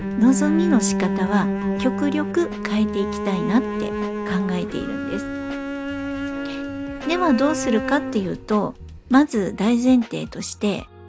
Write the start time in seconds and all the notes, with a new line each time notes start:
0.00 G3
2.34 G#3
4.71 C#4
7.01 C4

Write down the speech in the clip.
望みの仕方は極力変えていきたいなって考えているんです。ではどうするかっていうとまず大前提として